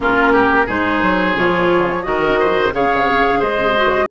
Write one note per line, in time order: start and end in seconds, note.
0.00 0.66 A#3
0.00 0.66 C#4
0.00 0.32 F4
0.00 0.68 A#4
0.32 0.66 G4
0.66 1.02 G#3
0.66 1.35 D#4
0.66 2.02 G#4
0.66 1.37 C5
1.02 1.36 F#3
1.35 2.06 F3
1.35 2.02 F4
1.35 2.03 C#5
2.02 2.73 D#3
2.02 2.70 F#4
2.02 2.39 A#4
2.02 2.71 D#5
2.39 2.73 C5
2.72 3.41 C#3
2.72 3.74 G#4
2.72 3.39 C#5
2.72 3.41 F5
3.39 4.06 G#3
3.39 4.06 C5
3.39 4.06 D#5
3.75 4.06 F#4